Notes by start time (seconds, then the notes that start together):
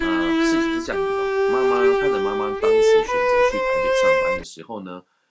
0.00 E4
0.91 G4
2.61 A4
3.07 B4
3.51 C5